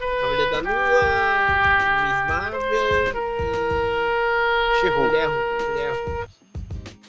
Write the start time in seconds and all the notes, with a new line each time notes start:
0.00 B4
0.64 G4
2.52 C5
3.13 A#4